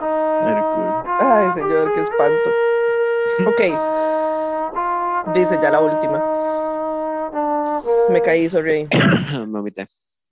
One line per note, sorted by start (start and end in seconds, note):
0.00 1.04 D#4
1.05 1.57 F4
1.60 1.85 G4
1.85 2.11 G#4
2.11 3.67 A#4
3.68 4.72 D#4
4.75 5.25 F4
5.25 7.32 D#4
7.32 7.83 D4
7.83 8.35 A#3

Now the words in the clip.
Hardcore. Ay, señor, qué espanto. Ok. Dice ya la última. Me caí, sorry. Mamita.